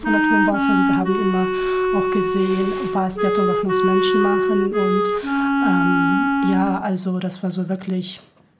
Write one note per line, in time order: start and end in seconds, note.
0.03 0.51 D#4
0.51 1.02 C#4
1.02 3.11 F#4
3.15 3.65 G#4
3.65 4.70 F#4
4.70 5.22 G#4
5.22 6.79 C#4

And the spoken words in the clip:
von Atomwaffen. Und wir haben immer auch gesehen, was die Atomwaffen aus Menschen machen. Und ähm, ja, also das war so wirklich